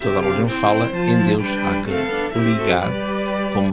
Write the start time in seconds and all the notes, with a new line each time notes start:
0.00 C3 C4 G4 E5
0.22 D4 F5
0.47 C4 E4 C5 G5
0.91 F3 F4 A5
1.16 E4
1.37 G3 D4 B4 G5
1.85 A3 C4 A4 F5
2.06 B3 D4
2.30 C4 E4 G4 E5
2.56 F#4 A4
2.79 G3 G4 B4 D5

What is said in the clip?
toda a religião fala em Deus. Há que ligar, como